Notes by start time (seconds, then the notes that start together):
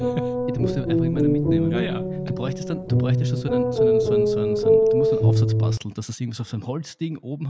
0.00 B3
0.61 F#3
0.85 E3
1.15 D3
1.45 E3
1.73 F#3
2.89 B2
3.47 B3
3.75 A3
4.05 G#3
4.63 A3
5.20 A2